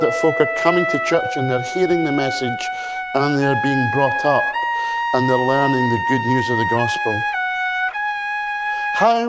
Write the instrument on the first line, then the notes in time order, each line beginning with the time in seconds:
trumpet
0.00 E5
1.13 F#5
3.40 G#5
4.53 A#5
6.78 G#5
7.33 F#5
7.92 G#5